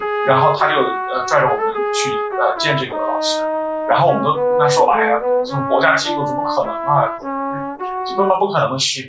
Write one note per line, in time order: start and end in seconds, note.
0.00 0.58 G#4
0.59 1.45 F#4
1.46 1.59 G#4
1.59 1.73 A4
1.74 2.31 G#4
2.31 2.56 F#4
2.56 2.85 E4
2.91 4.06 D#4
4.06 4.33 C#4
4.33 4.90 B3
4.93 5.19 A3
5.19 5.47 B3
5.47 6.03 C#4
6.03 6.61 D4
6.65 7.21 E4
7.21 7.79 C#4
7.79 8.35 F#4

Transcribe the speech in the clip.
然后他就呃拽着我们去呃见这个老师，然后我们都跟他说，哎呀，这种国家机构怎么可能啊？这根本不可能的事情。